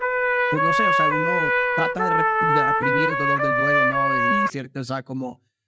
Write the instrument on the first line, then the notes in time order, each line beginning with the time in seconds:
trumpet
0.00 B4
0.56 C#5
1.11 B4
1.98 A4
2.82 B4
3.09 C#5
3.38 D5
3.92 C#5